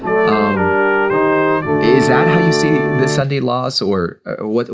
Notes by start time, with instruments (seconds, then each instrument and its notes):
0.00 tuba F#3, trombone A3, horn A4, trumpet D5
0.31 trumpet C5
0.53 tuba G3, trombone D4, horn G4, trumpet A#4
1.09 tuba D#3, trombone D#4, trumpet C5
1.61 tuba D3, trombone A3, horn F#4, trumpet D5